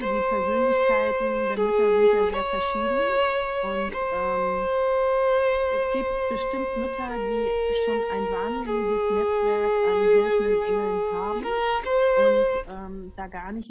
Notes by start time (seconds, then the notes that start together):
0.00 C5
1.56 G#4
2.33 C#5
3.93 C5
7.08 A#4
8.65 G#4
11.43 A#4
11.85 C5